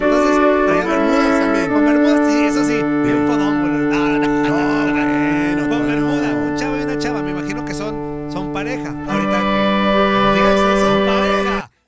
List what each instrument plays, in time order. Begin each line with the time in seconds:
0.00 bassoon D4, clarinet F#4, oboe A4, flute D5
0.82 clarinet E4, flute E5
0.88 bassoon C#4
1.68 clarinet D4, bassoon D4, flute F#5
2.52 bassoon D3
9.06 bassoon G3, oboe B4, flute D5
9.93 clarinet G4